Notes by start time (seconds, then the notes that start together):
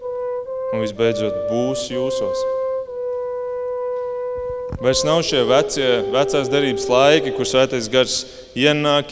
0.00 B4
0.45 C5
0.96 D5
1.90 C5
2.85 B4
4.76 C5
5.24 G#4
5.71 G4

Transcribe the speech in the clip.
un visbeidzot būs jūsos. Vairs nav šie vecie, vecās derības laiki, kur svētais gars ienāk,